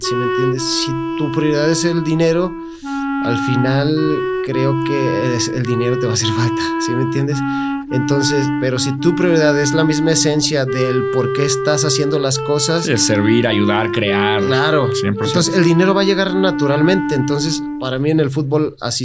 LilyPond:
\new Staff \with { instrumentName = "clarinet" } { \time 4/4 \tempo 4 = 107 fis'4 e'2.~ | e'4 cis'2 fis'4 | e'2 fis'4 e'4~ | e'4 cis'4 d'4. cis'8 |
d'2. g'4~ | g'2 a'4 d'4 | f'4 g'2 a'8 e'8~ | e'4 d'2. | }